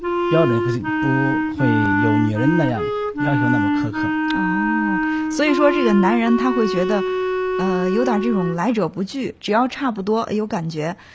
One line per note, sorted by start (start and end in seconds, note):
0.00 0.78 F4
0.80 1.55 D#4
1.55 2.32 D4
2.32 2.71 D#4
2.74 3.13 G#4
3.13 3.90 D4
3.90 5.43 D#4
5.43 6.21 F4
6.21 8.55 F#4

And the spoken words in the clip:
标准会不会有女人那样要求那么苛刻。哦，所以说这个男人他会觉得，呃，有点这种来者不拒，只要差不多有感觉，